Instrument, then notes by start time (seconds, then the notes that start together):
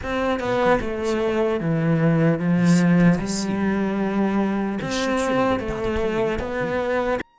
cello
0.03 C4
0.39 B3
0.80 A3
1.60 E3
2.39 F3
3.18 G3
4.81 C4
5.59 A3
6.39 B3